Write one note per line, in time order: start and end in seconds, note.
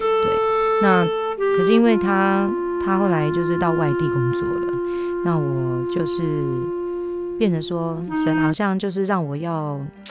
0.00 1.37 A4
1.37 1.82 G4
1.82 8.05 F4
8.07 8.53 D#4